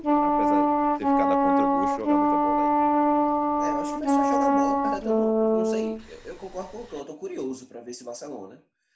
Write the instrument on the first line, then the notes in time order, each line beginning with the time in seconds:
saxophone
0.00 D4
0.98 C#4
2.00 D4
4.00 C#4
4.98 A3